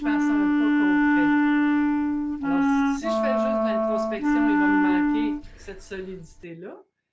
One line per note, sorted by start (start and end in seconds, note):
0.00 2.38 D4
2.38 2.99 C#4
3.00 4.19 A3
4.19 5.40 D4